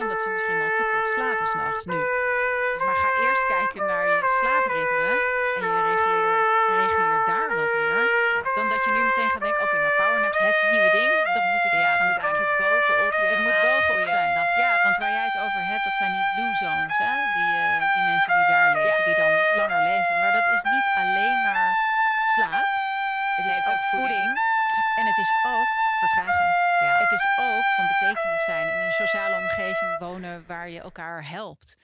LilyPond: \new Staff \with { instrumentName = "trumpet" } { \time 4/4 \tempo 4 = 64 a'2 b'4 c''4 | d''8 c''8 b'4 a'2 | ais'4 c''4 d''4 dis''4 | f''4 d''4 dis''4 f''4 |
g''2 gis''4 g''8 f''8 | dis''4 f''4 g''4 a''4 | g''2 a''2 | f''4 g''4 e''2 | }